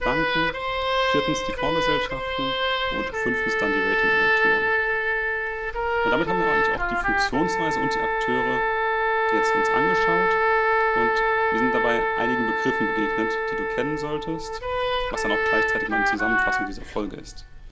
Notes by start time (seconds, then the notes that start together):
0.00 B4
0.53 C5
1.57 B4
2.09 C5
3.12 A4
5.74 A#4
6.26 A4
6.78 F4
7.03 G4
7.32 A4
14.61 B4
15.14 A4
15.90 G4
16.18 F#4